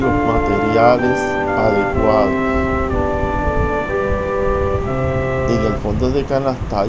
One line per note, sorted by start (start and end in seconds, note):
0.00 0.96 D4
0.00 0.97 F4
0.00 0.96 A4
0.00 0.97 F5
0.96 1.93 B3
0.96 1.94 D4
0.96 3.38 G4
0.96 1.46 G5
1.47 1.94 F5
1.94 2.91 C4
1.94 2.90 C4
1.94 2.89 E5
2.89 3.87 B3
2.89 3.87 D4
2.89 4.82 D5
3.42 3.85 A4
3.85 4.85 G3
3.85 5.81 G4
3.85 4.82 B4
4.85 5.82 C3
4.85 5.83 C5
4.85 5.82 E5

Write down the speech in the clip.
los materiales adecuados, en el fondo de canasta hay